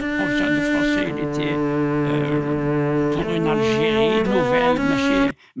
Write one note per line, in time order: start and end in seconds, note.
0.00 1.05 D4
1.07 3.17 D3
3.22 4.25 A3
4.25 4.77 B3
4.77 5.29 C#4